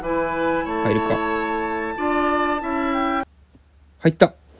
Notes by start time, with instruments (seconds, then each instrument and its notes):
0.00 bassoon E3, clarinet E4, oboe B4, flute G#5
0.64 bassoon A3, oboe C#5, flute A5
1.96 bassoon D4, clarinet F4, oboe D5
2.59 bassoon C#4, clarinet E4, oboe E5
2.93 flute G5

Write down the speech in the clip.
入るか。入った。